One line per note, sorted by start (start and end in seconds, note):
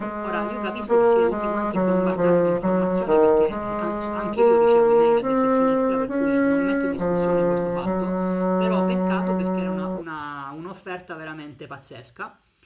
0.00 0.87 G#3
0.88 1.30 A#3
1.30 1.74 G#3
1.74 2.16 F#3
2.16 2.59 F3
2.61 3.05 F#3
3.06 3.49 D#3
3.49 4.36 G#3
4.36 5.21 A#3
5.21 6.08 C4
6.08 6.94 C#4
6.98 7.83 F3
7.83 10.01 F#3